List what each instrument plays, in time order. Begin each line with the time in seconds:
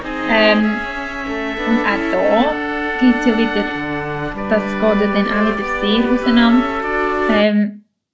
0.00 cello C4, viola D#4, oboe G#4 D#5
0.63 cello C#4, viola C#4, oboe E5
1.27 cello A3, oboe A4
1.57 cello B3, viola D4
1.86 cello C#4, viola E4
2.19 cello A3, viola C#4
2.48 viola D4, cello D4, oboe F#5
3.74 cello D3
4.32 cello G3, oboe B4 D5
4.96 viola G4
5.27 cello A3, oboe C5
5.55 cello B3, oboe D5
5.88 oboe B4
6.22 cello C#4, oboe E5
6.49 oboe A4
6.80 cello D4, viola F#4, oboe D5